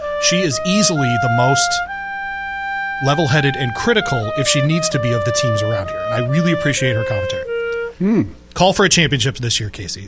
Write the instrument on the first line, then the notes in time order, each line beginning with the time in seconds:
clarinet
0.00 D5
0.49 D#5
0.94 F5
1.87 G5
3.99 F5
4.21 D#5
4.44 D5
4.68 D#5
4.91 D5
5.83 D#5
6.27 D5
6.77 C5
7.45 A#4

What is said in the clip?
She is easily the most level headed and critical if she needs to be of the teams around here, and I really appreciate her commentary. Hmm. Call for a championship this year, Casey.